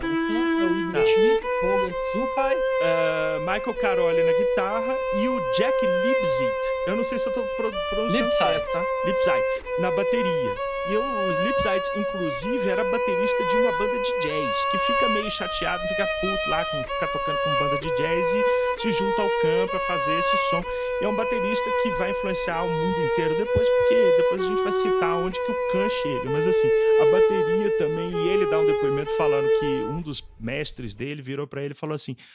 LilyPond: \new Staff \with { instrumentName = "violin" } { \time 4/4 \tempo 4 = 64 e'4 a'8 b'8 c''2 | b'4 c''2.~ | c''16 d''4 c''4 b'4 cis''8.~ | cis''4~ cis''16 b'2 cis''8.~ |
cis''16 dis''4.~ dis''16 cis''4 b'4 | ais'4 cis''4 b'2 | ais'4 b'4 fis'4 b'4 | a'2 gis'4 a'4 | }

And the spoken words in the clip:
O Khan é o Irmin tá. Schmidt, Holger Kzukai. Uh, Michael Caroli na guitarra e o Jack Lipzit. Eu não sei se eu tô pronunciando Lipzite. certo, tá? Lipzite. Na bateria. E eu, o Lipzite, inclusive, era baterista de uma banda de jazz, que fica meio chateado, fica puto lá, com, ficar tocando com banda de jazz e se junta ao Khan para fazer esse som. E é um baterista que vai influenciar o mundo inteiro depois, porque depois a gente vai citar onde que o Khan chega. Mas assim, a bateria também, e ele dá um depoimento falando que um dos mestres dele virou para ele e falou assim: